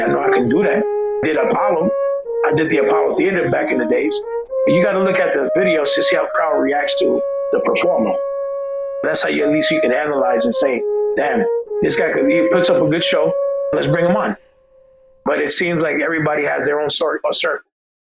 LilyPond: \new Staff \with { instrumentName = "horn" } { \time 4/4 \tempo 4 = 134 f'8 g'8 gis'2 ais'8 c''8 | cis''4 ais'4 gis'4 fis'8 f'8 | dis'4 gis'8 ais'8 c''4 cis''4 | dis''4 cis''4 dis''4 cis''4~ |
cis''1~ | cis''4 dis''4. cis''4 c''8 | gis'4 ais'4 gis'8 ais'8 c''4~ | c''4 cis''2 c''4 | }